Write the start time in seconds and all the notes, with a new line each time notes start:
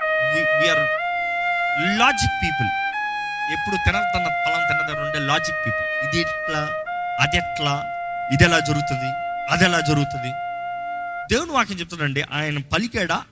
0.00 D#5
0.97 F5
1.96 G5
2.92 G#5
3.91 F5
4.90 D#5
6.85 F5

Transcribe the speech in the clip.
వీఆర్ లాజిక్ పీపుల్ ఎప్పుడు తినదన్న ఫలం దగ్గర ఉంటే లాజిక్ పీపుల్ ఇది ఎట్లా? అది ఎట్లా? ఇది ఎలా జరుగుతుంది? అది ఎలా జరుగుతుంది? దేవుని వాక్యం చెప్తాడండి ఆయన పలికాడా?